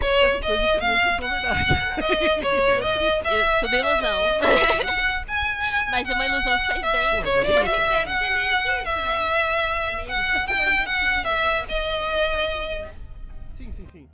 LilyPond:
\new Staff \with { instrumentName = "violin" } { \time 4/4 \tempo 4 = 149 cis''4 dis''4 f''4 fis''4~ | fis''4 dis''4 cis''4 dis''4 | e''4 fis''8 e''8 dis''4 e''4 | fis''4 gis''2 fis''4~ |
fis''4 e''4 cis''8 d''8 e''4 | fis''2 e''2~ | e''4 fis''4 g''4 fis''4 | e''4 dis''2. | }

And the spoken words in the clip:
E essas coisas, infelizmente, não são verdade. é Não. triste. Eu- tudo é ilusão, mas é uma ilusão que faz bem. Porra, mas Minecraft é meio que isso, né? É meio que se inspirou em The Sims, esses jogos que você constrói tudo, né? Sim, sim, sim.